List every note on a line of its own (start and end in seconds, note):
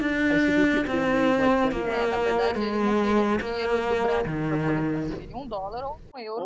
0.00 0.85 D4
0.87 1.71 C4
1.71 2.55 A#3
2.55 3.39 G#3
3.40 4.25 A#3
4.25 5.10 D#3